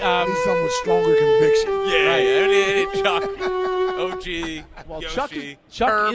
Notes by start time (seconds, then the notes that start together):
0.00 B4
0.85 A4
1.66 G4
3.39 F#4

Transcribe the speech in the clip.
Um, Need someone with stronger conviction. Yeah, Right. yeah. Any, any Chuck, OG, Well, Yoshi, Chuck is, Chuck Herb.